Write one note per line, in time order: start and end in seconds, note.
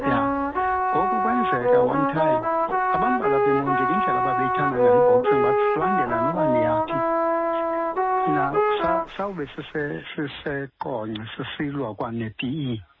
0.00 0.54 C#4
0.54 1.61 F#4
1.61 1.88 B3
1.91 2.15 C#4
2.15 2.42 D#4
2.42 2.69 E4
2.71 3.22 F#4
3.22 3.62 G#4
3.65 4.73 F#4
4.74 5.24 B3
5.24 5.78 G#4
5.80 6.07 F#4
6.08 6.34 E4
6.34 6.88 D#4
6.88 7.96 E4
7.96 8.50 F#4
8.53 8.79 G#4
8.79 9.06 E4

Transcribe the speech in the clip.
ya. Ngoku kwenzeka one time abantu balapha emonti indlela ababeyithanda ngayo iboxing basilandela noba niyaphi na sa- sawube sise- siseqonce sisilwa kwane-p e.